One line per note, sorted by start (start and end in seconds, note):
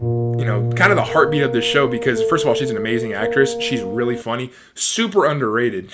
0.00 1.05 A#2
1.05 2.11 A#3
2.12 3.17 A3
3.19 4.22 A#3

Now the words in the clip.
you know, kind of the heartbeat of this show because first of all, she's an amazing actress. She's really funny, super underrated.